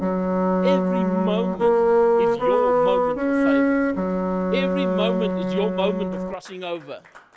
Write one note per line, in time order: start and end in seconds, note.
0.00 1.58 F#3
1.58 2.37 A#3
2.39 3.15 B3
3.15 3.94 C#4
3.95 6.32 F#3